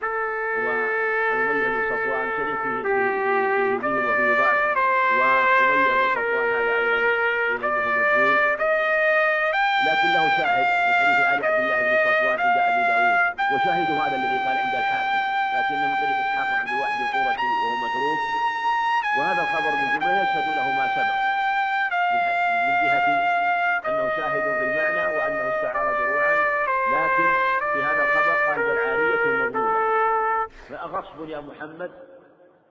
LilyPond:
\new Staff \with { instrumentName = "trumpet" } { \time 4/4 \tempo 4 = 63 a'2. g'4 | d''4 c''4. ais'4. | d''4 dis''4 g''4 f''4 | dis''4 f''4 g''2~ |
g''4. gis''8 g''16 ais''4.~ ais''16 | gis''4 g''2 f''4~ | f''4 dis''2 d''4 | c''4 d''4 ais'4 a'4 | }